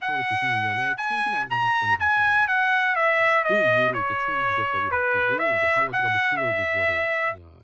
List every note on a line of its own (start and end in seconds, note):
0.01 0.97 F#5
0.97 1.46 G#5
1.50 1.99 A#5
1.99 2.47 G#5
2.47 2.95 F#5
2.95 3.44 E5
3.44 3.93 D#5
3.93 4.91 C#5
4.91 5.39 B4
5.39 5.88 E5
5.92 6.36 F#5
6.36 7.35 E5